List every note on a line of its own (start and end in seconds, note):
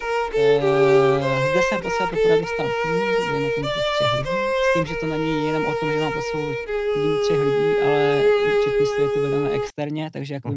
0.00 0.30 A#4
0.32 0.60 A4
0.60 1.20 G4
1.20 1.81 C5
1.82 2.12 A#4
2.14 2.42 A4
2.42 3.62 A#4
3.62 4.23 D5
4.24 4.85 C5
4.85 6.65 A#4
6.65 9.68 G#4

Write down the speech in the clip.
Uh, zde jsem po sebe poprvé dostal tým, dejme tomu těch třech lidí, s tím, že to není jenom o tom, že mám pod svou tým třech lidí, ale účetnictví je to vedené externě, takže jako uh-huh.